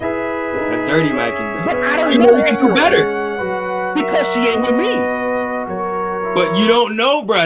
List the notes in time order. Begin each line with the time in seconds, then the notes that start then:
0.00 E4 G#4 B4 E5
0.56 D#4
1.11 C#4 C#5
1.70 B3
2.26 A#3 C#4 F#5
2.86 G#3
3.37 F#3 F#4 B4
3.98 A#4 E5
4.52 B3 B4 D#5
5.67 F#3 A#4 C#5
6.23 E4